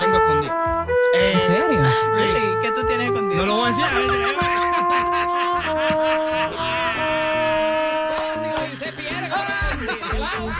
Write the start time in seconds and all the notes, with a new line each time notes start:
0.00 A4
0.44 E4
0.87 B4
1.33 A4
3.04 G4
3.47 F4
3.91 G4
4.35 F4
5.64 D#4
6.52 E4
6.97 D#4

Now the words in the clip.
tengo escondidas. ¿En Eh, serio? sí. ¿Qué tú tienes escondido? No lo voy a decir. a ver. Si lo dice